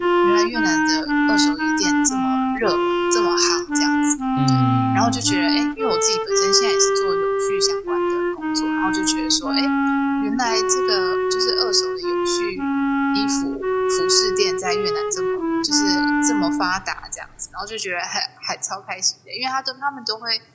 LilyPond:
\new Staff \with { instrumentName = "clarinet" } { \time 4/4 \tempo 4 = 115 f'4 dis'4 d'4 dis'8 d'8 | c'4 f'2 d'4 | c'2 d'4 a'4 | g'2. f'4 |
dis'2 cis'2 | fis'2. f'4 | cis'2 fis'2 | gis'4 fis'8 e'8 d'2 | }